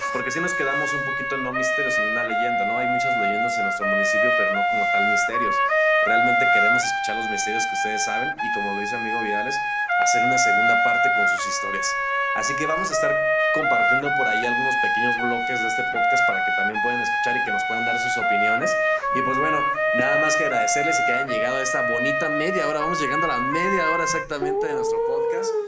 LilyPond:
\new Staff \with { instrumentName = "trumpet" } { \time 4/4 \tempo 4 = 79 cis''2 dis''4 f''4~ | f''4 dis''4 f''4 cis''8 dis''8 | f''4 g''2 gis''4~ | gis''4 f''2 cis''4~ |
cis''4 dis''4 f''8 fis''8 gis''4 | fis''4 f''8 fis''8 gis''4 fis''4 | f''8 dis''8 cis''4 dis''4 f''4 | dis''2 cis''4 c''4 | }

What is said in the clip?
Porque si nos quedamos un poquito no misterios, sino una leyenda, ¿no? Hay muchas leyendas en nuestro municipio, pero no como tal misterios. Realmente queremos escuchar los misterios que ustedes saben y como lo dice amigo Vidales, hacer una segunda parte con sus historias. Así que vamos a estar compartiendo por ahí algunos pequeños bloques de este podcast para que también puedan escuchar y que nos puedan dar sus opiniones. Y pues bueno, nada más que agradecerles y que hayan llegado a esta bonita media hora. Vamos llegando a la media hora exactamente de nuestro podcast.